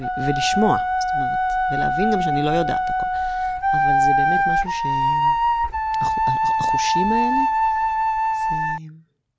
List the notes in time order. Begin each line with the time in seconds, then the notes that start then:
0.00 F#5
3.61 G5
4.65 A#5
5.71 A5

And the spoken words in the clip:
ולשמוע, זאת אומרת, ולהבין גם שאני לא יודעת הכל. אבל זה באמת משהו שהחושים האלה, זה,